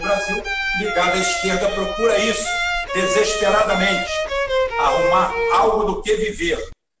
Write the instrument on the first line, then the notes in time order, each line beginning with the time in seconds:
violin
0.00 G#5
0.44 G5
0.83 F5
1.67 D#5
2.44 F5
2.88 C#5
3.25 D#5
3.69 F5
4.07 D#5
4.28 C#5
4.48 C5
4.69 A#4
4.87 C5
5.29 A#4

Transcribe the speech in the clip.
Brasil, ligada à esquerda, procura isso desesperadamente arrumar algo do que viver,